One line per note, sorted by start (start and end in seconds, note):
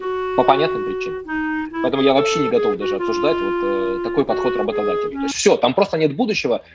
0.00 1.25 F#4
1.25 1.67 D#4
1.70 1.91 E4
1.92 2.13 G#4
2.14 2.53 A4
2.53 2.75 G#4
2.78 2.97 F#4
2.97 4.25 F4
4.26 4.68 F#4
4.68 5.10 G#4
5.10 5.32 C#4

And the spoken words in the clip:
По понятным причинам. Поэтому я вообще не готов даже обсуждать вот э, такой подход работодателей. То есть все, там просто нет будущего.